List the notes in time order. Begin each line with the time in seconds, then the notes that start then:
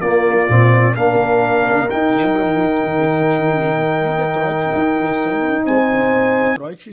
0.00 A#3 F4 D5
0.48 A#2 C4
0.94 A#3 D4 A#4 F5
1.89 D#4 G5
2.83 D#3
4.72 D#4
5.64 C4 C5 G#5